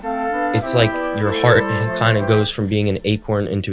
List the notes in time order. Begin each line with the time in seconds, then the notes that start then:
0.00 A3 C4 A4 F5
0.30 B3 D4
0.61 C4 E4 G4 E5
0.90 B3 D5
1.24 A3 A4 C5
1.55 G3
1.84 F3 A3
2.14 E3 G4